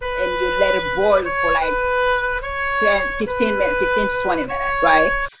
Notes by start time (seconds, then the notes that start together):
0.01 B4
1.24 C#5
1.61 B4
2.42 C#5
3.26 B4
4.47 C#5